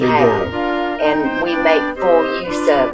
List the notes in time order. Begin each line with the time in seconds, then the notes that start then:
0.00 D#4 G4 A#4 D#5
0.49 D4 F4 F5
0.98 D#4 G5
1.23 C5
1.45 B3 D4 D5
1.95 C4 G4 C5 D#5
2.43 D4 F4 B4 D5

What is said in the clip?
we have. do. And we make full use of